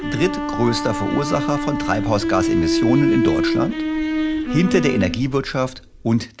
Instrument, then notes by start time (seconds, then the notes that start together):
viola
0.00 D4
2.21 E4
3.70 D#4
4.46 B3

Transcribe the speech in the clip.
drittgrößter Verursacher von Treibhausgasemissionen in Deutschland, hinter der Energiewirtschaft und